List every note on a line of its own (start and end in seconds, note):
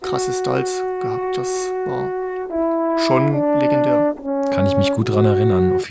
0.02 2.50 F#4
2.50 3.32 E4
3.32 4.16 D4
4.17 5.00 C#4
5.02 5.84 F#4